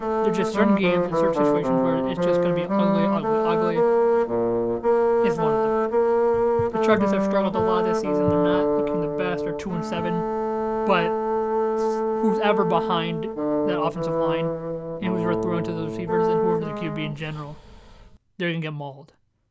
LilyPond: \new Staff \with { instrumentName = "bassoon" } { \time 4/4 \tempo 4 = 112 a4 g8 f8 e8 d8 c4 | f4 g4 a4 ais4 | ais,4 ais4 a4 ais4~ | ais8 a8 g4 a4 d4~ |
d2 a2~ | a1~ | a4 d4 e2 | a,2 a4 gis4 | }